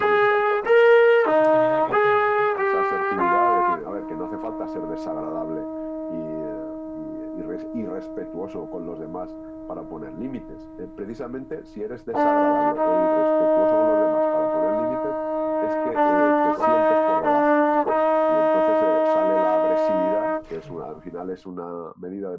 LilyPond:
\new Staff \with { instrumentName = "trombone" } { \time 4/4 \tempo 4 = 94 gis'4 ais'4 dis'4 gis'4 | g'4 f'4 dis'2~ | dis'1~ | dis'1~ |
dis'2. d'4 | dis'1~ | dis'4 d'4 dis'4 d'4 | dis'1 | }